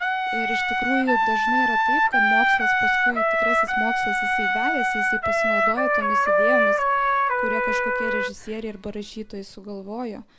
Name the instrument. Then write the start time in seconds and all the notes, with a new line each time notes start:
trumpet
0.00 F#5
1.06 A5
2.12 G5
2.59 F#5
3.15 E5
3.67 F#5
5.22 E5
5.76 D5
6.01 C#5
6.25 D5
6.78 C#5
7.29 B4